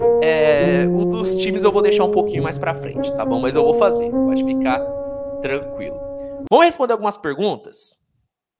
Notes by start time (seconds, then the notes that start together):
0.00 A#3
0.59 F3
1.18 F#3
1.72 G#3
2.34 C#3
2.95 C#4
3.23 C4
3.54 A#3
4.11 C4
4.68 C#4